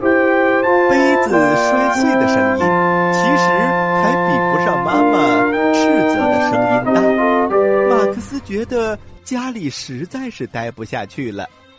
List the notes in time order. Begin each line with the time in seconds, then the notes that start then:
0.00 E4 G4 C5 G5
0.62 F4 A5
0.96 E4
1.29 A#3 F4 D5 G5
1.94 C4 E4 C5
2.59 F3 F4 A5
4.87 D4 A#4 F5
5.52 D#4 G5
6.17 B3 D4 D5
6.52 F5
6.85 C4 D#4 G4 D#5
7.17 F4 A4
7.49 G3 G4 B4 D5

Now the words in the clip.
杯子摔碎的声音，其实还比不上妈妈斥责的声音大。马克思觉得家里实在是待不下去了，